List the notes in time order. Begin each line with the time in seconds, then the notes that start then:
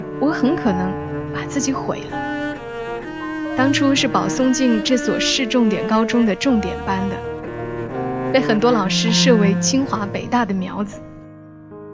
0.00 D3
2.10 D4
2.56 A#3
3.03 D#4
3.96 D#3
4.40 D#4
4.88 D4
5.35 A3
6.27 A#3
7.46 A#2
7.89 C3
8.36 D3
8.59 D#3
8.84 F3
9.78 A#2